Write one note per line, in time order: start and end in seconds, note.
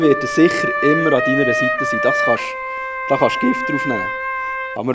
0.00 1.16 D5
1.16 1.76 D#5
1.77 2.37 D5
2.37 4.77 C5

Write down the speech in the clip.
werde sicher immer an deiner Seite sein. Das kannst, da kannst du Gift drauf nehmen. Aber